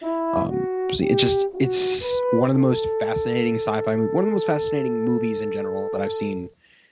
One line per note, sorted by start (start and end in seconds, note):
0.01 0.48 E4
0.48 0.99 F#4
1.01 1.51 G4
1.53 2.01 F#4
2.01 2.51 B4
2.52 6.54 A4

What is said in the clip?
Um, see, it just it's one of the most fascinating sci-fi, one of the most fascinating movies in general that I've seen